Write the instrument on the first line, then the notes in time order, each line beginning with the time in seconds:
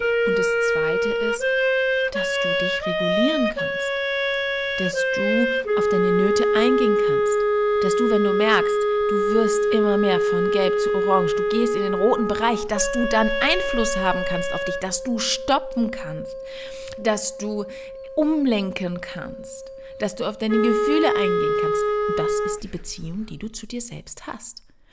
clarinet
0.00 A#4
1.39 C5
2.13 C#5
2.81 D#5
3.56 C#5
4.93 C5
5.64 G#4
12.75 C#5
14.83 C5
20.47 G#4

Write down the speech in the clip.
Und das zweite ist, dass du dich regulieren kannst, dass du auf deine Nöte eingehen kannst, dass du, wenn du merkst, du wirst immer mehr von gelb zu orange, du gehst in den roten Bereich, dass du dann Einfluss haben kannst auf dich, dass du stoppen kannst, dass du umlenken kannst, dass du auf deine Gefühle eingehen kannst. Das ist die Beziehung, die du zu dir selbst hast.